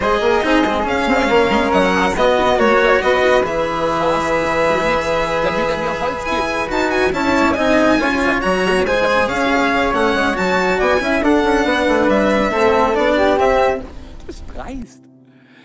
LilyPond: <<
  \new Staff \with { instrumentName = "violin" } { \time 4/4 \tempo 4 = 139 dis''2 f''2 | fis''4 dis''4 cis''4 dis''4 | e''1~ | e''2~ e''8 gis''4 a''8 |
gis''8 a''4 gis''2 ais''8~ | ais''8 gis''4 f''4. fis''4 | a''4 gis''4 fis''2 | e''2 d''4 e''4 | }
  \new Staff \with { instrumentName = "flute" } { \time 4/4 c''8 ais'8 gis'2 ais'4~ | ais'4 fis'4 cis''4 b'4~ | b'1~ | b'1~ |
b'8 cis''4 dis''4 cis''4.~ | cis''8 c''4 cis''2~ cis''8~ | cis''4 d''8 e''8 a'4 b'4~ | b'4 a'4. g'4. | }
  \new Staff \with { instrumentName = "cello" } { \time 4/4 gis'4 dis'8 c'8 cis'2~ | cis'4 b4 fis'2 | gis'1~ | gis'2.~ gis'8 fis'8~ |
fis'8 e'4 dis'4 f'4 fis'8~ | fis'8 gis'2~ gis'8 cis'4 | fis'4. e'8 d'2~ | d'4 c'4 d'4 c'4 | }
  \new Staff \with { instrumentName = "bassoon" } { \time 4/4 gis8 ais8 c'8 gis8 cis'8 c'8 ais8 gis8 | fis4 b4 ais4 b4 | e1~ | e2~ e8 e'4 dis'8~ |
dis'8 cis'4 c'4 cis'4 fis8~ | fis8 gis4 cis'4. a8 gis8 | fis4 b8 cis'8 d'8 cis'8 b8 a8 | g4 a4 b4 c'4 | }
>>